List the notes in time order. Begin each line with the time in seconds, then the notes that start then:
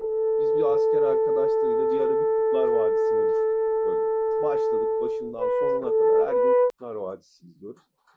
0.00 A4
5.37 B4
5.82 A4
6.27 B4